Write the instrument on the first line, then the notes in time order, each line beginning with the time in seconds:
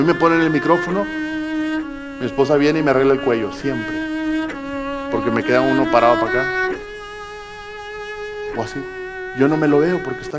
cello
0.00 F4
0.92 D#4
1.81 C#4
3.60 D#4
4.52 C#4
5.41 D#4
5.84 E4
6.26 F#4
6.74 G#4
8.55 F#4